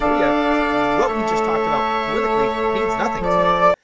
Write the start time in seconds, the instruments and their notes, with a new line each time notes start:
0.00 bassoon D4, saxophone A4, viola D5, flute F5
1.07 bassoon A3, viola C#5, flute E5
3.19 bassoon F3, viola D5, flute D5